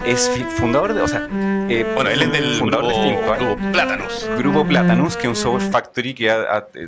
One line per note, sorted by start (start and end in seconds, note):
0.00 0.39 B3
0.39 0.82 E4
0.86 1.29 D4
1.29 1.72 G3
1.75 2.03 A3
2.03 2.89 D3
2.95 3.12 G3
3.12 3.34 A3
3.36 3.57 B3
3.58 3.77 G3
3.77 3.98 C4
4.00 4.21 A#3
4.21 4.42 A3
4.42 4.63 G3
4.63 5.06 F3
5.06 5.28 A#3
5.30 5.50 G#3
5.50 5.72 G3